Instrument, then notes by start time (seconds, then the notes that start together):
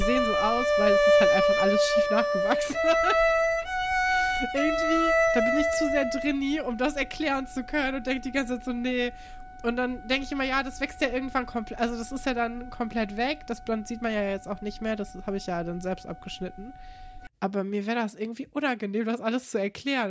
violin
0.00 D5
2.74 E5
3.64 F#5
4.55 E5
6.36 F#5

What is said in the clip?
sehen so aus, weil es ist halt einfach alles schief nachgewachsen. Irgendwie, da bin ich zu sehr drinni, um das erklären zu können und denke die ganze Zeit so, nee. Und dann denke ich immer, ja, das wächst ja irgendwann komplett, also das ist ja dann komplett weg. Das Blond sieht man ja jetzt auch nicht mehr, das habe ich ja dann selbst abgeschnitten. Aber mir wäre das irgendwie unangenehm, das alles zu erklären.